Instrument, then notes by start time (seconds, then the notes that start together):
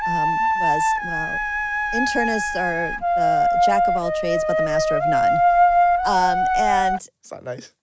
flute
0.00 A5
0.98 G#5
3.00 F5
4.01 D#5
5.00 F5
5.97 F#5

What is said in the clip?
um, was well, internists are the jack of all trades, but the master of none. Um, and it's not nice.